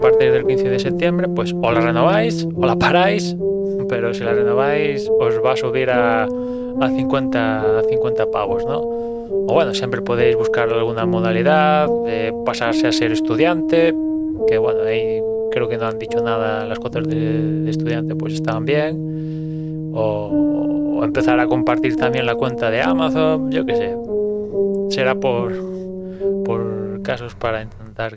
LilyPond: \new Staff \with { instrumentName = "tuba" } { \time 4/4 \tempo 4 = 71 a8 g8 f4 e4 f4 | g4 gis4 a4 b4 | c'4 a4 ais4 g4 | a4 f4 ais4 dis'4~ |
dis'4 a2 ais4 | dis1 | d'4 dis'4 ais4 c'4 | ais8 gis8 g4 fis4 g4 | }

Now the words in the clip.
partir del 15 de septiembre, pues o la renováis o la paráis, pero si la renováis os va a subir a, a 50, a 50 pavos, ¿no? O bueno, siempre podéis buscar alguna modalidad de pasarse a ser estudiante, que bueno, ahí creo que no han dicho nada, las cuotas de, de estudiante pues estaban bien o, empezar a compartir también la cuenta de Amazon, yo qué sé. Será por, por casos para intentar